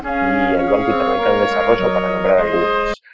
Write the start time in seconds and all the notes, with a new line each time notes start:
0.00 C#4 G#4 F5
0.57 C#5
0.64 G#4
0.89 C4
1.16 A#3 A#4
1.50 G#3
1.77 F#3 D#5
2.36 G#3 G#4 C5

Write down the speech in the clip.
y el Banco Interamericano de Desarrollo, para nombrar algunos.